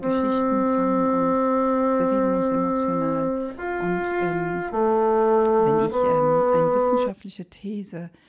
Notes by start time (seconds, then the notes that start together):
0.00 C4
3.57 F4
4.71 A3
5.91 B3